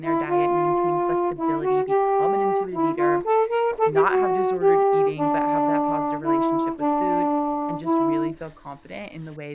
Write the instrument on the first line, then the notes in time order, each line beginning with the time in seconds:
saxophone
0.00 E4
0.25 F4
1.35 E4
1.61 F#4
1.85 G4
2.71 E4
2.95 F4
3.24 A4
3.47 A#4
3.78 A4
3.91 G4
4.06 F#4
4.58 G4
5.13 D4
6.21 E4
6.75 D4
7.81 E4